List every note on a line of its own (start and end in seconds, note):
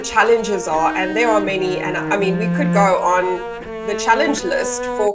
0.00 0.72 A#3
0.76 1.47 D#4
1.47 2.19 D#3
2.19 2.88 F3
2.88 3.61 A#3
3.64 4.36 A3
4.38 5.08 B3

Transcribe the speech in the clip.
challenges are, and there are many, and I mean, we could go on the challenge list for